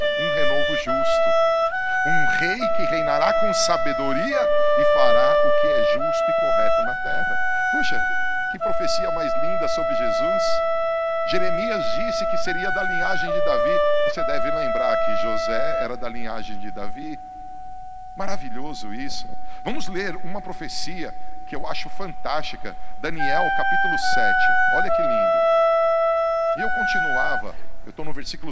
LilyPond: \new Staff \with { instrumentName = "clarinet" } { \time 4/4 \tempo 4 = 70 d''4 e''4 fis''4 e''4~ | e''4 d''2 e''4 | fis''2 e''2~ | e''2~ e''8 fis''4 d''8~ |
d''8 e''2 fis''4.~ | fis''1~ | fis''2. g''4 | fis''4 e''2 fis''4 | }